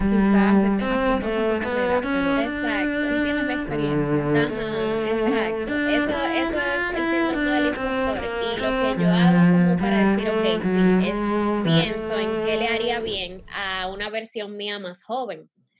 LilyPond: \new Staff \with { instrumentName = "cello" } { \time 4/4 \tempo 4 = 147 g2 c'4 a4 | b4 cis'4 d'2~ | d'4 d2 a4~ | a2 d'4 e'4 |
f'4 e'4 d'4 c'4 | ais4 c'4 f2 | g4 a4 fis4 gis4~ | gis8 e8 a2. | }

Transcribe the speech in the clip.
quizás de temas que no son tu carrera, pero exacto. sí tienes la experiencia. Ajá, exacto. eso, eso es el síndrome del impostor y lo que yo hago como para decir, ok, sí, es pienso en qué le haría bien a una versión mía más joven.